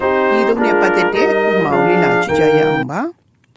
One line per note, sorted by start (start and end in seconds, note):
0.00 0.56 C4
0.00 0.55 D#4
0.00 0.57 G4
0.00 0.57 C5
0.56 1.14 G#3
0.56 1.12 D4
0.56 1.13 F4
0.56 1.14 A#4
1.12 1.69 G3
1.12 1.69 D#4
1.12 1.68 A#4
1.12 1.71 D#5
1.68 2.26 F3
1.68 2.27 D4
1.68 2.25 G#4
1.68 2.28 F5
2.27 2.83 D#3
2.27 2.83 A#3
2.27 2.83 A#4
2.27 2.83 G5